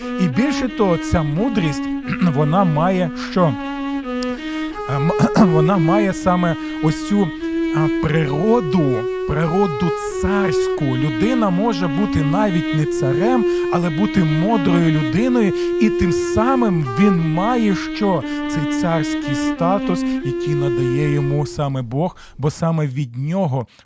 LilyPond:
\new Staff \with { instrumentName = "viola" } { \time 4/4 \tempo 4 = 89 b8 cis'8 dis'4 cis'4 b4~ | b4 cis'4 b8 dis'8 gis'4 | fis'8 e'8 dis'2 e'4 | fis'2 gis'4 fis'4 |
dis'4 cis'4. dis'8 f'4~ | f'8 dis'4 cis'8 dis'8 f'4.~ | f'4 g'8 dis'4. d'4 | dis'8 d'8 c'4 f'2 | }